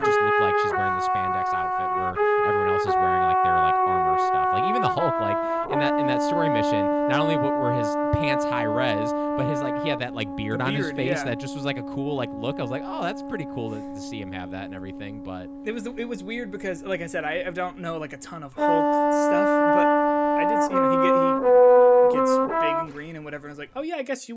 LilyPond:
\new Staff \with { instrumentName = "trombone" } { \time 4/4 \tempo 4 = 84 gis'4 fis'2 gis'4 | fis'2. e'4 | d'1~ | d'2 cis'2~ |
cis'1~ | cis'1~ | cis'2 d'2~ | d'4 c'4 b4 c'8 e'8 | }